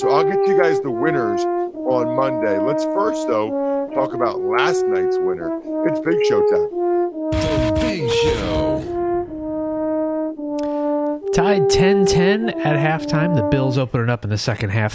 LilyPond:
\new Staff \with { instrumentName = "horn" } { \time 4/4 \tempo 4 = 139 g'2 f'2 | dis'1 | cis'4 dis'8 f'8 fis'2~ | fis'8 e'8 dis'4 gis'4. f'8~ |
f'8 dis'2 ais'4 dis'8~ | dis'8 f'4 dis'2~ dis'8 | d'2 g'2~ | g'8. f'16 e'4 d'2 | }